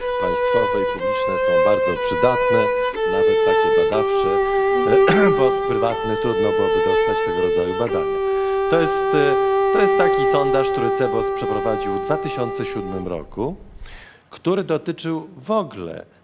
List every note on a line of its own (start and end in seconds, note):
0.00 0.98 B4
0.99 1.95 C5
1.95 2.94 B4
2.95 3.92 A4
3.92 5.89 G4
5.90 7.87 A4
7.88 13.05 G4